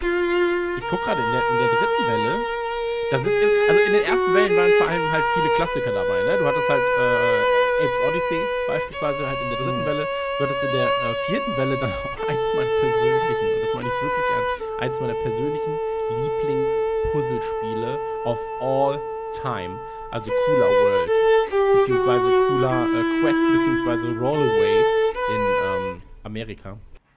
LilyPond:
\new Staff \with { instrumentName = "violin" } { \time 4/4 \tempo 4 = 74 f'4 ais'2. | gis'4 fis'8 gis'8 ais'4 b'4~ | b'2. cis''4~ | cis''2. a'4~ |
a'4 b'4 a'2~ | a'1~ | a'4 b'4 a'8 g'8 fis'4 | e'2 a'4 b'4 | }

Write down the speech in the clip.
ich gucke gerade in der, in der dritten Welle. Da sind, also in den ersten Wellen waren vor allem halt viele Klassiker dabei, ne? Du hattest halt äh, Apes Odyssey beispielsweise halt in der dritten Welle. Du hattest in der äh, vierten Welle dann auch eins meiner persönlichen, und das meine ich wirklich ernst, eins meiner persönlichen Lieblings-Puzzlespiele of all time. Also Cooler World beziehungsweise cooler äh, Quest, beziehungsweise Rollaway in ähm, Amerika.